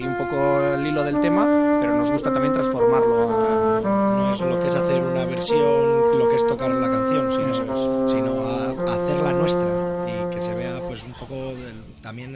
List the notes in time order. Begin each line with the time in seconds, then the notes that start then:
0.00 F4
1.11 D4
2.21 C4
2.77 A#3
3.27 A3
3.82 G3
4.38 F3
5.47 A#3
6.57 C4
7.66 C3
8.76 F3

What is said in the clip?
y un poco el hilo del tema, pero nos gusta también transformarlo a... Claro, no, no es lo que es hacer una versión, lo que es tocar la canción, sino, es. sino a, a hacerla nuestra y que se vea pues un poco del- también